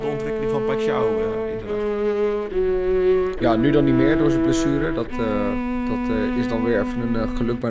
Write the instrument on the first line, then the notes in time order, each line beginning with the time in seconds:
viola
0.00 A3
1.65 G#3
2.51 F#3
3.39 E3
5.10 B3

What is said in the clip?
de ontwikkeling van Pacquiao in de weg. Ja, nu dan niet meer door zijn blessure. Dat, dat is dan weer even een geluk bij